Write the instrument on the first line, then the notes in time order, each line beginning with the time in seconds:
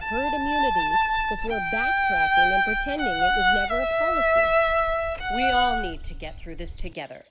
violin
0.00 A5
1.49 G5
2.98 F#5
3.69 E5
5.19 F#5